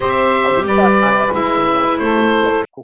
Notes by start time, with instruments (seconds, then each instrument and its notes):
0.00 double bass C4, clarinet G4, saxophone C5, oboe E5
0.62 double bass G3, saxophone B4, oboe D5
1.32 double bass G#3, clarinet E4, oboe E5
1.98 double bass A3, saxophone A4, oboe C5